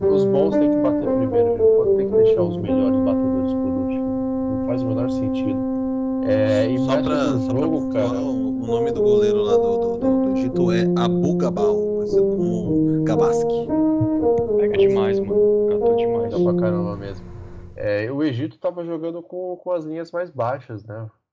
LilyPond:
\new Staff \with { instrumentName = "tuba" } { \time 4/4 \tempo 4 = 114 g4 d'4 c'8 ais8 a8 g8 | a8 f8 c'2.~ | c'1~ | c'1~ |
c'8 ais8 gis4 ais4 c'4 | f2 gis4 g8 f8 | dis4 ais4 dis'4 ais8 gis8 | g4 gis4 ais4 f4 | }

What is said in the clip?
Os bons tem que bater primeiro, gente. Pode ter que deixar os melhores batedores por último. Não faz o menor sentido. É, e Só mais pra, pra jogo, pontuar, cara. o, nome do goleiro lá do, do, do, do Egito é Abu Gabal, conhecido como Gabaski. Pega demais, mano. Catou demais. Legal pra caramba mesmo. É, o Egito tava jogando com, com as linhas mais baixas, né?